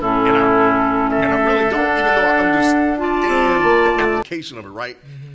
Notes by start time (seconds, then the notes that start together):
0.00 A2 C#4 E4 A4
1.09 A4 E5
1.26 A3
1.72 D4 F#5
2.97 F4 D5 A5
3.28 C4
3.63 A#3
3.95 A3